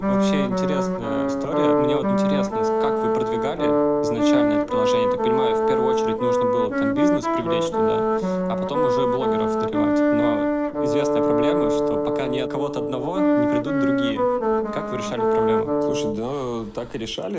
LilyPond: \new Staff \with { instrumentName = "bassoon" } { \time 4/4 \tempo 4 = 119 g4 fis4 cis4 d4 | g4 a2 d4~ | d16 d'4 b4 a4.~ a16~ | a16 b4 cis'8 d'8 e'8 e8 a8.~ |
a16 fis4 b4 a4 d'8.~ | d'4~ d'16 d2~ d8.~ | d2 d'4 cis'4 | b8 a8 gis4 a4 d4 | }